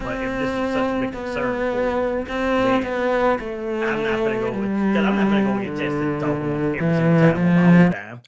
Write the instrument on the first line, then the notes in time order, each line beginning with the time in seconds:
cello
0.00 C4
1.13 B3
2.28 C4
2.82 B3
3.40 A3
4.52 G3
5.64 D3
6.79 E3
7.35 F3